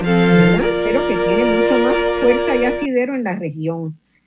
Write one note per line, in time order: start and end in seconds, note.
0.00 0.57 F3
0.00 0.33 C4
0.00 0.58 A4
0.00 0.61 F5
0.34 2.86 F4
0.58 2.86 A#3
0.58 2.86 A#4
0.58 2.86 D5